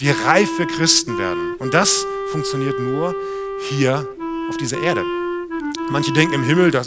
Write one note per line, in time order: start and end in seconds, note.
0.03 1.05 E4
1.05 1.57 F4
1.58 4.16 G4
4.16 4.69 E4
4.71 5.47 F4
5.47 5.60 E4
5.60 5.73 D4
5.74 6.76 E4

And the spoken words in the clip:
wir reife Christen werden. Und das funktioniert nur hier auf dieser Erde. Manche denken im Himmel, das